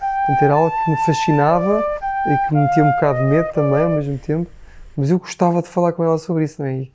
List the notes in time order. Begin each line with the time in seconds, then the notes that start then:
0.00 G5
0.50 A5
1.48 D5
2.00 G5
2.53 F5
3.02 D#5
3.54 D5